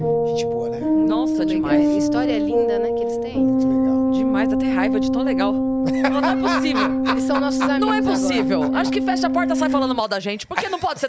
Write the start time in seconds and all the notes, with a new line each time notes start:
0.00 A#3
0.80 D#4
1.67 D4
2.50 A#3
3.34 C4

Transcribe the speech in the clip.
Gente boa, né? Muito Nossa, legal. demais. História linda, né, que eles têm. Muito legal. Demais, dá até raiva de tão legal. Não é possível. Eles são nossos amigos Não é agora. possível. Acho que fecha a porta e sai falando mal da gente, porque não pode ser